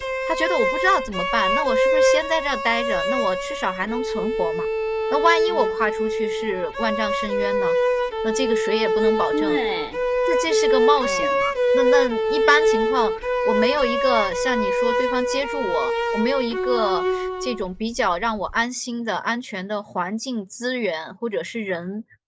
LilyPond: \new Staff \with { instrumentName = "violin" } { \time 4/4 \tempo 4 = 109 c''2 cis''4 c''4 | cis''2. a'4~ | a'1~ | a'16 cis''4 b'4. a'4~ a'16~ |
a'2 b'4 a'4 | cis''4 b'4 a'2 | b'4 cis''4 b'2 | ais'2 fis'2 | }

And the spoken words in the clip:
他觉得我不知道怎么办，那我是不是先在这儿待着，那我至少还能存活嘛。那万一我嗯。跨出去是万丈深渊呢？那这个谁也不能保证。对。这这是个冒险嗯。嘛，那那一般情况，我没有一个像你说对方接住我，我没有一个这种比较让我安心的安全的环境资源或者是人，